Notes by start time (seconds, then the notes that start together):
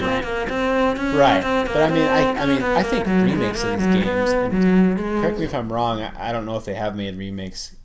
0.00 C4
0.23 A#3
0.49 C4
0.96 C#4
1.42 C4
1.66 A#3
1.89 C4
2.38 C#4
2.60 B3
2.81 A#3
3.05 F#3
3.35 G#3
3.54 A#3
3.78 F#3
4.03 B3
4.50 F#3
4.96 G#3